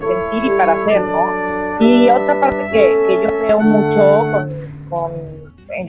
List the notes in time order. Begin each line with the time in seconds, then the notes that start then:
0.00 A3 E4 A4 C#5
0.44 G3
0.89 F#3 D4 D5
1.78 G3 B4 E5
2.70 A3 C#4 A4
3.58 D3 A3 F#5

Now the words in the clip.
sentir y para hacer, ¿no? Y otra parte que, que yo veo mucho con, con en